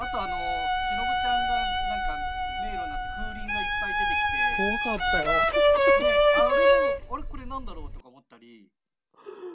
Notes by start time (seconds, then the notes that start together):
0.00 F#5
3.47 G#5
4.99 F#5
5.25 E5
5.52 D5
5.76 C#5
6.00 D5
6.49 C#5